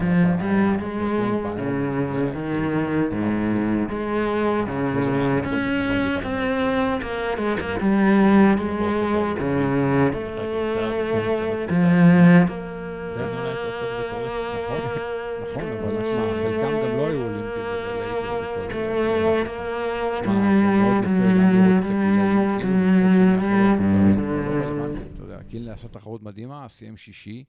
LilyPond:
\new Staff \with { instrumentName = "cello" } { \time 4/4 \tempo 4 = 77 f8 g8 gis4 cis4 dis4 | gis,4 gis4 cis4 cis'4 | c'4 ais8 gis16 ais16 g4 gis4 | cis4 a2 f4 |
ais1 | a2 ais2 | a4 ais4 g4 fis4 | g4 fis4 g8 g,8 d4 | }